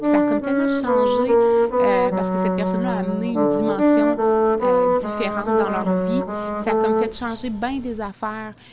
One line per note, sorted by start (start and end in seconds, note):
0.00 0.41 D4
0.41 0.82 C#4
0.84 1.26 B3
1.27 1.68 A#3
1.69 2.10 B3
2.10 3.33 F#3
3.33 3.74 D3
3.77 4.16 D4
4.16 4.58 A3
4.59 5.00 B3
5.02 5.44 G#3
5.44 5.64 A3
5.64 5.84 G#3
5.84 6.25 F#3
6.26 6.65 G#3
6.65 7.06 A3